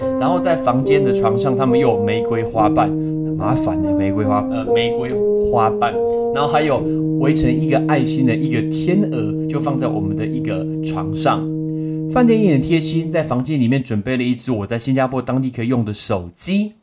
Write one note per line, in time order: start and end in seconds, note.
0.00 0.84 C4
0.84 1.67 G3
1.67 2.51 A#3
2.54 3.39 D#3
3.40 3.82 D#4
3.82 4.22 D4
4.22 4.64 C4
4.67 5.09 A#3
5.09 5.91 G#3
5.91 6.75 A#3
6.76 13.31 D#3